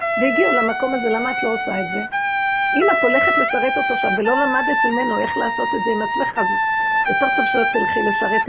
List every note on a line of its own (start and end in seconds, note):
0.00 0.69 E5
0.69 2.10 F#5
2.11 2.80 G5
2.80 3.48 E5
3.48 4.19 G5
4.24 4.91 A5
4.91 6.32 A#5
6.35 7.05 A5
7.05 7.74 G5
7.74 8.44 A5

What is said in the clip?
והגיעו למקום הזה, למה את לא עושה את זה? אם את הולכת לשרת אותו שם ולא למדת ממנו איך לעשות את זה עם עצמך, אז יותר טוב שלא תלכי לשרת